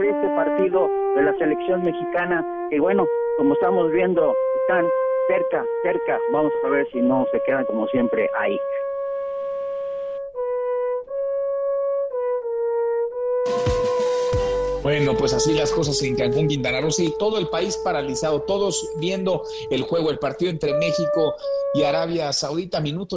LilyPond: \new Staff \with { instrumentName = "horn" } { \time 4/4 \tempo 4 = 87 d'4 g'4 f'2 | ais'2 c''2 | ais'2 cis''2~ | cis''2. b'4 |
cis''4. b'8 ais'4 b'4~ | b'4. a'4. gis'4 | a'1~ | a'2 d''4 cis''4 | }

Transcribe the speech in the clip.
de este partido de la selección mexicana, que bueno, como estamos viendo, están cerca, cerca. Vamos a ver si no se quedan como siempre ahí. Bueno, pues así las cosas en Cancún, Quintana Roo, sí, todo el país paralizado, todos viendo el juego, el partido entre México y Arabia Saudita, minuto